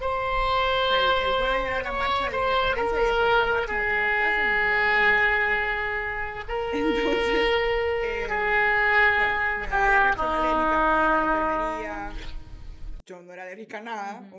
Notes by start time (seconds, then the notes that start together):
0.00 C5
1.84 C#5
2.32 C5
2.76 A#4
3.67 G#4
6.48 A#4
8.28 G#4
9.70 G4
10.15 D#4